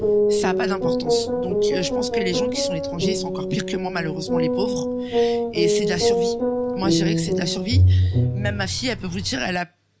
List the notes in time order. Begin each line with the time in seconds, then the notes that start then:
0.00 G#3
0.41 F#3
0.81 B3
1.05 A#3
1.26 B3
1.49 G#3
1.70 C#4
1.89 B3
2.11 A#3
2.33 B3
2.53 C#4
3.00 F#3
4.27 B3
5.12 A#3
5.54 G#3
6.00 A#3
6.39 B3
6.83 E3
7.27 F#3
7.70 F#2
8.14 B2